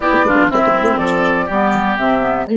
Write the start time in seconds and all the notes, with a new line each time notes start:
0.00 B3 E4 G4 D5
0.26 D4 F4
0.49 C4 E4 E5
0.97 F3 A4 D5
1.45 G3 B3 G4
1.97 C3 C4 E5
2.20 B3